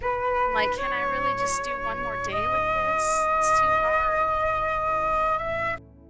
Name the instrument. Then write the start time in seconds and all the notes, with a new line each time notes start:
flute
0.01 B4
0.77 C#5
2.31 D#5
5.38 E5